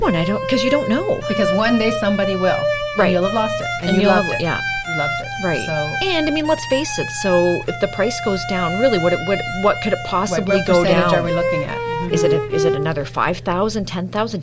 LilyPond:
\new Staff \with { instrumentName = "violin" } { \time 4/4 \tempo 4 = 149 c''2. d''4 | dis''4 d''2. | dis''4 f''8 fis''8 gis''4 g''4 | f''4 g''2. |
ais''4 gis''2 f''4~ | f''1~ | f''2 g''8 f''8 dis''4 | c''4 ais'4 gis'4 g'4 | }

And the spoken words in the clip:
one. I don't because you don't know. Because one day somebody will. Right. And you'll have lost it. And, And you you'll loved it. yeah. You loved it. Right. So and I mean, let's face it. So if the price goes down, really, what it, what what could it possibly what go percentage down? are we looking at? Mhm. Is it a, is it another 5,000, 10,000?